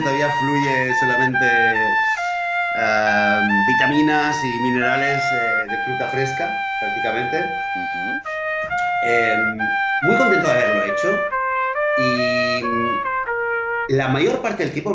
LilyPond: \new Staff \with { instrumentName = "trumpet" } { \time 4/4 \tempo 4 = 138 ais''2 a''4 g''4 | a''4 f''2 g''4 | a''4 ais''2 f''4~ | f''4 g''2.~ |
g''2. dis''4 | f''2 g''4 f''4 | dis''4 d''4 c''4 d''4 | dis''4 cis''4 c''8 ais'4. | }